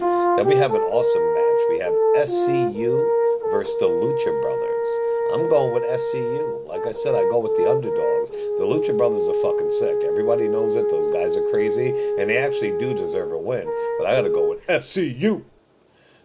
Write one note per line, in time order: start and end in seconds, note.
0.00 0.43 F4
0.43 0.66 G4
0.69 0.91 A4
0.91 1.82 A#4
1.83 2.27 A4
2.27 2.73 F4
2.74 3.40 A#4
3.40 3.63 A4
3.65 6.71 A#4
6.71 6.93 A4
6.94 7.40 A#4
7.40 7.83 A4
7.83 8.29 A#4
8.29 13.63 G#4
13.64 14.09 A#4
14.13 14.58 G#4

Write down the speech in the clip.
Then we have an awesome match. We have SCU versus the Lucha Brothers. I'm going with SCU. Like I said, I go with the underdogs. The Lucha Brothers are fucking sick. Everybody knows it. Those guys are crazy, and they actually do deserve a win. But I got to go with SCU.